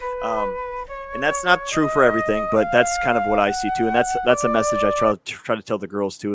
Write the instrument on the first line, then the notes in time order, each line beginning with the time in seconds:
flute
0.00 B4
0.88 C#5
1.71 D#5
2.56 F5
3.43 F#5
4.27 D5